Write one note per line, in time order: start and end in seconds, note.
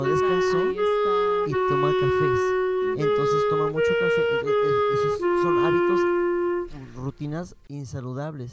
0.00 0.74 F#4
0.74 1.48 G#4
1.49 2.97 F#4
2.98 3.72 G#4
3.73 4.43 A#4
4.43 5.18 G#4
5.19 6.67 F4